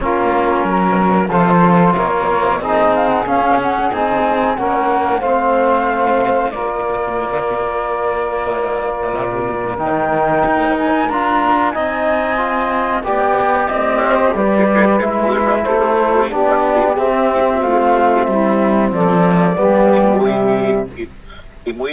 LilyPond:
<<
  \new Staff \with { instrumentName = "flute" } { \time 4/4 \tempo 4 = 92 ais'2 c''4 cis''4 | dis''8 f''16 fis''16 f''8 fis''8 gis''4 fis''4 | f''2 d''2~ | d''2. g''4~ |
g''8 gis''8 ais''4 gis''2 | g''4 dis''4 d''4 e''4 | c''4 d''4 e''4 f''4 | e''4 d''2 e''4 | }
  \new Staff \with { instrumentName = "saxophone" } { \time 4/4 f'4 ais'4 a'4 ais'4 | gis'2. ais'4 | c''2 ais'2~ | ais'1~ |
ais'2 dis''2 | d''4. c''8 b'2 | a'4 g'2 f'4 | e'4 a'4 g'2 | }
  \new Staff \with { instrumentName = "trombone" } { \time 4/4 cis'2 f'2 | dis'4 cis'4 dis'4 cis'4 | c'2 f'2~ | f'2. dis'4~ |
dis'4 f'4 dis'4 f'4 | g'2. e'4~ | e'4 d'4 c'2~ | c'2 b4 g4 | }
  \new Staff \with { instrumentName = "cello" } { \time 4/4 ais4 fis4 f4 ais4 | c'4 cis'4 c'4 ais4 | a2 ais2~ | ais2 ais,4 dis4 |
dis'4 d'4 c'2 | b4 c'4 g4 gis4 | a4 b4 c'4 a4 | g4 f4 g4 c4 | }
>>